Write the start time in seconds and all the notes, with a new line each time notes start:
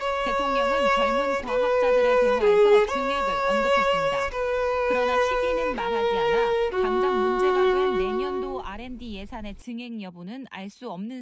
0.00 C#5
1.47 B4
2.40 G#4
2.87 C#5
4.32 B4
5.77 A#4
6.71 F#4